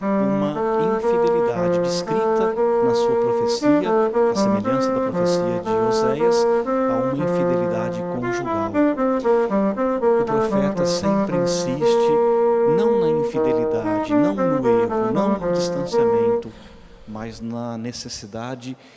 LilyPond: \new Staff \with { instrumentName = "bassoon" } { \time 4/4 \tempo 4 = 117 g4 a4 ais4 f4 | a4 ais2 d'8 a8 | ais8 g8 c'4 f4 a4 | ais4 c'4 f2 |
f'8 e'8 d'8 c'8 ais8 g8 c'8 ais8 | a8 g8 f8 g8 f4 ais4~ | ais2 dis4 dis'8 d'8 | c'8 ais8 a8 g8 f4 ais4 | }